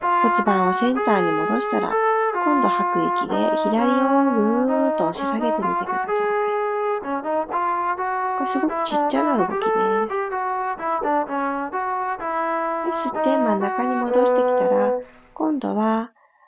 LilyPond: \new Staff \with { instrumentName = "trombone" } { \time 4/4 \tempo 4 = 128 f'4 fis'4 gis'2 | a'4 f'2 dis'4 | cis'2 dis'4 cis'8 dis'8 | f'8 fis'8 gis'2 cis'8 dis'8 |
f'4 fis'4. e'8 d'8 e'8 | fis'16 g'16 a'4 g'8 fis'4 e'8 d'8 | cis'4 fis'4 e'2 | dis'4 fis'4 b2 | }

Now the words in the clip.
骨盤をセンターに戻したら、今度吐く息で左をぐーっと押し下げてみてください。これすごくちっちゃな動きです。はい、吸って真ん中に戻してきたら、今度は